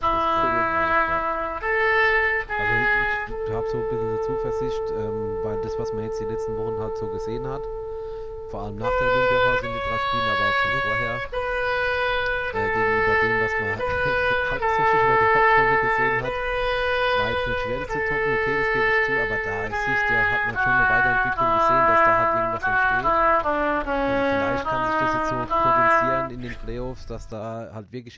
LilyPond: \new Staff \with { instrumentName = "oboe" } { \time 4/4 \tempo 4 = 73 e'2 a'4 gis'4 | a'1~ | a'2~ a'8. b'4 cis''16~ | cis''4.~ cis''16 b'4. a'8.~ |
a'8. b'4 a'2 b'16~ | b'4.~ b'16 a'2~ a'16 | gis'4 fis'4 e'4. fis'8 | e'8 d'8 cis'4 dis'4 e'4 | }